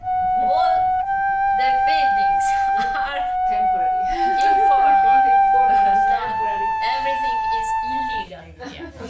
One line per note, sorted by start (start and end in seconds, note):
0.00 1.02 F#5
1.02 3.08 G5
3.10 4.13 F#5
4.13 6.18 G5
6.18 8.25 A5